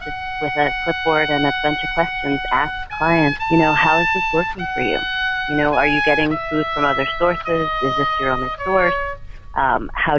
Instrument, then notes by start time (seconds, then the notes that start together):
oboe
0.00 F#5
2.90 G#5
3.39 A5
4.58 F#5
5.72 G#5
6.30 E5
7.44 D#5
8.58 C#5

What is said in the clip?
just with a clipboard and a bunch of questions ask clients, you know, how is this working for you? You know, are you getting food from other sources? Is this your only source? Um, how